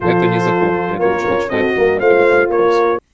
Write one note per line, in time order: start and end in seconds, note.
0.00 0.98 F3
0.00 1.49 F4
0.00 0.99 A4
0.00 0.99 C5
0.98 1.23 A#3
0.98 1.49 A#4
0.98 1.49 C#5
1.28 1.50 C#4
1.49 1.75 C4
1.49 2.00 F#4
1.49 1.75 A4
1.49 1.99 D#5
1.76 2.00 A#3
1.76 1.99 A#4
1.99 2.49 A3
1.99 2.99 F4
1.99 2.49 C5
1.99 2.49 F5
2.49 2.99 A#3
2.49 2.99 A#4
2.49 2.99 C#5